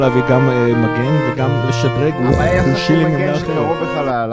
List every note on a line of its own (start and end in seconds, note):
0.00 0.67 A#3
0.00 0.67 D4
0.00 0.68 F4
0.00 1.00 A#4
0.67 1.36 D#3
0.67 1.36 D#4
0.67 1.05 G4
1.00 1.36 A4
1.00 1.34 C5
1.36 2.07 A#2
1.36 4.11 F4
1.36 2.05 A#4
1.36 2.07 D5
2.07 3.45 F3
2.07 3.45 A4
2.07 3.43 C5
3.43 3.78 A#3
3.43 4.11 A#4
3.43 4.11 C#5
3.78 4.11 C4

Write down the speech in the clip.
להביא גם אה, מגן וגם לשדרג, הוא אבל אין לך הוא שום שילינג מגן עמדה אחרת. שקרוב בכלל